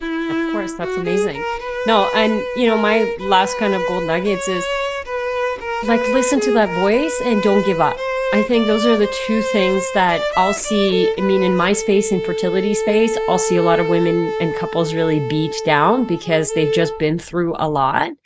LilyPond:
\new Staff \with { instrumentName = "violin" } { \time 4/4 \tempo 4 = 113 e'4. fis'8 gis'8 ais'8 b'4~ | b'4 ais'4 b'2 | cis''4. b'4 ais'8 b'4 | gis'8 ais'8 b'2 c''4 |
d''4 c''2 d''8 e''8 | d''8 a'8 b'4 a'2~ | a'1~ | a'2~ a'8 gis'8 a'4 | }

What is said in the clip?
Of course, that's amazing. No, and you know, my last kind of gold nuggets is like listen to that voice and don't give up. I think those are the two things that I'll see. I mean, in my space, in fertility space, I'll see a lot of women and couples really beat down because they've just been through a lot.